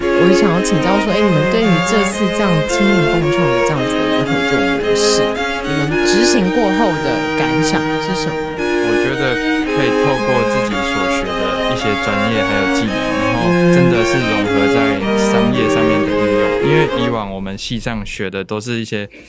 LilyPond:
<<
  \new Staff \with { instrumentName = "violin" } { \time 4/4 \tempo 4 = 112 cis''4 dis''2 f''4 | dis''4 f''4 cis''4 dis''4 | f''4 dis''4 f''8 fis''8 gis''4 | g''1 |
gis''4 fis''4 gis''2 | f''4 dis''4 f''4 fis''4 | gis''2 g''4 f''4 | dis''4 cis''4 c''4 ais'8 c''16 cis''16 | }
  \new Staff \with { instrumentName = "violin" } { \time 4/4 gis'4. ais'8 c''4 cis''4 | c''2 ais'4 gis'4~ | gis'2. ais'4~ | ais'1~ |
ais'2 gis'4 c''4 | cis''4 dis''4 cis''2 | dis''8 cis''8 c''4 cis''8 dis''8 gis'4 | ais'4 g'4 gis'2 | }
  \new Staff \with { instrumentName = "viola" } { \time 4/4 f'4 dis'4 gis'2~ | gis'4 f'2 dis'4 | cis'4 gis4 cis'8 dis'8 f'4 | dis'1 |
f'4 dis'2 gis'4~ | gis'2. cis'4 | dis'4 f'4. dis'8 cis'4 | ais4 dis'2 f'8 cis'8 | }
  \new Staff \with { instrumentName = "cello" } { \time 4/4 cis'4 c'4 gis8 fis8 f8 g8 | gis4 a4 ais4 c'4 | cis'4 c'4 cis'4 d'4 | dis'4 dis2. |
d'4 dis'4 c'4 gis4 | cis'4 c'4 cis'8 c'8 ais4 | c'4 f4 ais8 c'8 cis'4 | g4 dis4 gis8 ais8 cis'8 ais8 | }
>>